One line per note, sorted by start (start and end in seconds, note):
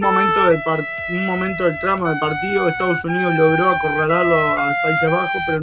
0.01 0.50 A4
0.50 2.02 E5
2.03 3.05 F#5
3.07 4.08 G5
4.08 4.57 E5
4.57 5.07 F5
5.07 5.58 G5